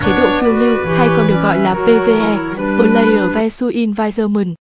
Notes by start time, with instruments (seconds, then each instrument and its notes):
0.00 double bass B3, clarinet D4, oboe C#5, flute D5
0.43 clarinet F#4, oboe B4
0.84 double bass E3, clarinet G4, flute C#5
1.28 clarinet C#4, flute D5
1.49 flute E5
1.70 double bass F#3, clarinet F#4, oboe A#4, flute C#5
2.14 clarinet E4
2.55 double bass G3, clarinet D4, oboe B4, flute B4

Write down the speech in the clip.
chế độ phiêu lưu hay còn được gọi là PvE, Player vs Environment,